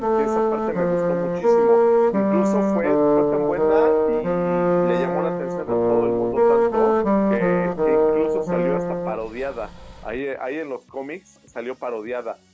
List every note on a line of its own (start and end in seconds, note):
0.00 0.71 A3
0.74 1.41 F3
1.41 2.11 A#3
2.11 2.82 G3
2.82 3.53 D3
3.55 4.22 D#3
4.22 5.63 F3
5.65 6.35 A#2
6.35 6.70 A#3
6.70 7.04 A3
7.04 7.39 G3
7.39 7.74 F3
7.76 8.45 D#3
8.45 9.16 F3